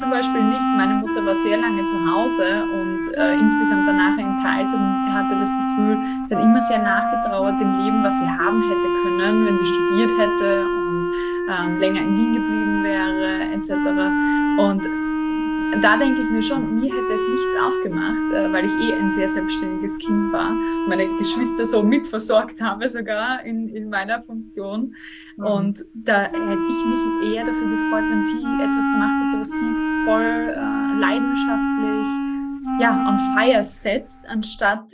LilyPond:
\new Staff \with { instrumentName = "clarinet" } { \time 4/4 \tempo 4 = 57 c'4 e'2 d'4 | c'2 ais4 c'4 | f'2. dis'4~ | dis'4 d'4 dis'2 |
fis'4 dis'2 e'4~ | e'4 dis'2.~ | dis'4 e'4 dis'4 cis'4 | dis'4 cis'2 c'4 | }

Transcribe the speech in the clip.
zum Beispiel nicht. Meine Mutter war sehr lange zu Hause und äh, insgesamt danach in Teilzeit hatte das Gefühl, sie hat immer sehr nachgetrauert dem Leben, was sie haben hätte können, wenn sie studiert hätte und ähm, länger in Wien geblieben wäre, etc. Und da denke ich mir schon, mir hätte es nichts ausgemacht, äh, weil ich eh ein sehr selbstständiges Kind war und meine Geschwister so mitversorgt habe sogar in, in meiner Funktion. Mhm. Und da hätte ich mich eher dafür gefreut, wenn sie etwas gemacht hätte, was sie voll äh, leidenschaftlich ja, mhm. on fire setzt, anstatt